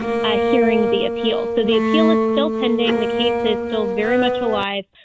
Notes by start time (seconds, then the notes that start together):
0.00 A#3
1.72 A3
2.90 A#3
4.04 B3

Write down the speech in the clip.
uh, hearing the appeal. So the appeal is still pending. The case is still very much alive.